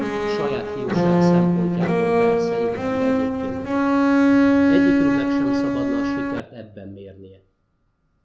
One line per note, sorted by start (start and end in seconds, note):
0.00 0.91 G#3
0.93 1.84 F3
1.86 2.76 A#3
2.76 3.64 C4
3.64 6.37 C#4